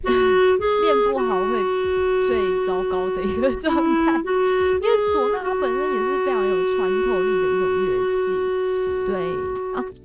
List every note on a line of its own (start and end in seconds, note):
0.03 0.58 F#4
0.58 1.14 G#4
1.14 3.62 F#4
3.65 4.23 E4
4.23 4.80 F#4
4.80 5.38 G#4
5.41 9.92 F#4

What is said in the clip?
练不好会最糟糕的一个 状态，因为唢呐它本身也是非常有穿透力的一种乐器。对啊，